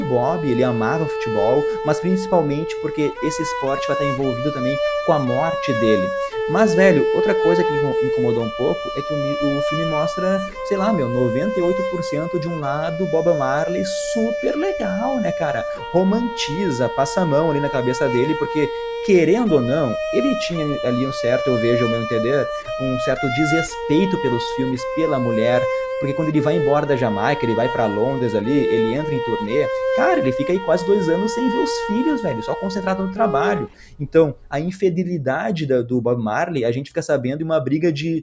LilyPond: \new Staff \with { instrumentName = "violin" } { \time 4/4 \tempo 4 = 57 a'2. b'8 cis''8 | d''4 cis''4 a'2 | d''2 c''2 | d''2. ais'4~ |
ais'2~ ais'8 dis''4 d''8~ | d''4. dis''8 f''8 ais'4 c''8~ | c''4 a'8 ais'4. a'8 ais'8 | c''4 ais'2~ ais'8 gis'8 | }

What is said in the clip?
Bob, ele amava futebol, mas principalmente porque esse esporte vai estar envolvido também com a morte dele. Mas, velho, outra coisa que me incomodou um pouco é que o, o filme mostra, sei lá, meu, 98% de um lado, Bob Marley super legal, né, cara? Romantiza, passa a mão ali na cabeça dele, porque querendo ou não, ele tinha ali um certo, eu vejo ao meu entender, um certo desrespeito pelos filmes, pela mulher, porque quando ele vai embora da Jamaica, ele vai para Londres ali, ele entra em turnê, cara, ele fica aí quase dois anos sem ver os filhos, velho, só concentrado no trabalho. Então, a infidelidade da, do Bob Marley, a gente fica sabendo em uma briga de